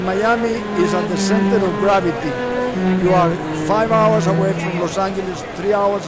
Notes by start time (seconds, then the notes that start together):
0.00 A#3
0.56 G#3
1.09 G3
1.66 G#3
1.95 A#3
2.23 B3
2.73 F#3
3.04 E3
3.34 D#3
3.87 E3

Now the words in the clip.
Miami is at the center of gravity. You are five hours away from Los Angeles, three hours